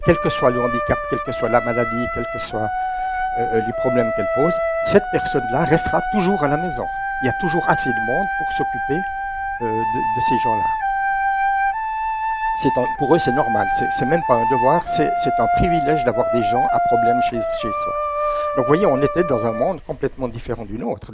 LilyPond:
\new Staff \with { instrumentName = "flute" } { \time 4/4 \tempo 4 = 97 d''2 e''2 | fis''2 e''2 | fis''2. g''4~ | g''2.~ g''8 a''8~ |
a''4. g''4. a''4~ | a''4 g''2 a''4 | f''2 e''8 f''16 g''16 f''4 | e''8 d''2.~ d''8 | }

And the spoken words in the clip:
quel que soit le handicap, quelle que soit la maladie, quels que soient euh, les problèmes qu'elle pose, cette personne-là restera toujours à la maison. Il y a toujours assez de monde pour s'occuper de ces gens-là pour eux, c'est normal. C'est même pas un devoir, c'est un privilège d'avoir des gens à problème chez, chez soi. Donc, vous voyez, on était dans un monde complètement différent du nôtre